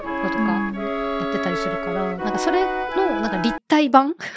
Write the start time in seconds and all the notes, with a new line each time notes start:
0.00 C#3 E4 G#4 C#5
0.72 C#4 G#4 C#5 E5
1.47 A4
1.81 G#4
2.15 D#4 F#4 B4 F#5
2.88 E4 G#5
3.25 D#4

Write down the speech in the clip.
のとかやってたりするから、なんかそれの、なんか立体版